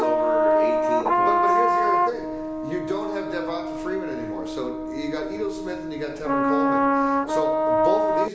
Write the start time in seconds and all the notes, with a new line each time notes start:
0.00 D#4
1.08 F4
2.11 D#4
6.24 C#4
7.26 D#4